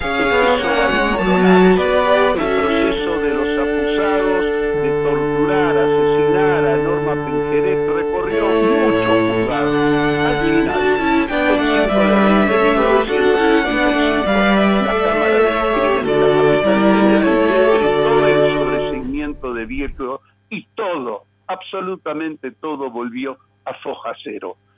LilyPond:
<<
  \new Staff \with { instrumentName = "violin" } { \time 4/4 \tempo 4 = 101 f''4 fis''4 a''4 d''4 | e''4 fis''2.~ | fis''1~ | fis''2 cis''2 |
fis''2 a''4 g''8 fis''8 | e''2 fis''2 | f''8 e''2~ e''8 d''4~ | d''4 cis''4 d''2 | }
  \new Staff \with { instrumentName = "violin" } { \time 4/4 cis''2. b'4 | a'1~ | a'1~ | a'1~ |
a'2. d''4~ | d''4 cis''8 b'8 a'4 d''4~ | d''2 cis''4 a'4 | ais'4 a'2. | }
  \new Staff \with { instrumentName = "viola" } { \time 4/4 gis'4 cis'4 fis'4. g'8 | fis'8 e'8 d'2.~ | d'1~ | d'2 e'2 |
d'4. e'8 fis'8 e'8 d'4 | b'4 a'8 g'8 fis'8 e'8 d'4 | b'4 a'4. g'8 fis'4 | e'4. fis'16 g'16 fis'2 | }
  \new Staff \with { instrumentName = "cello" } { \time 4/4 cis'8 b8 ais8 gis8 fis4 b4 | cis'4 d'2. | d1~ | d2 a4 a,4 |
d2 d'8 cis'8 b8 a8 | g4 a4 d'8 cis'8 b8 a8 | g4 a2 d4 | g4 a4 d2 | }
>>